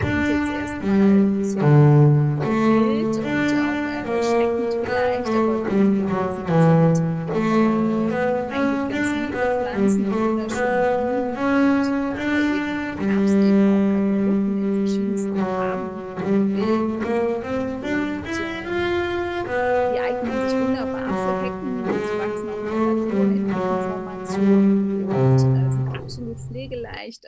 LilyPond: \new Staff \with { instrumentName = "double bass" } { \time 4/4 \tempo 4 = 74 d'4 g4 d4 a4 | d'4 ais4 b8 a8 g8 fis8 | e4 a4 b8 cis'8 d'8 b8 | g8 a8 b4 cis'4 d'4 |
g2. fis4 | g8 a8 ais8 c'8 d'8 e'8 f'4 | b4 c'4 fis4 gis4 | a8 g8 fis4 g4 c4 | }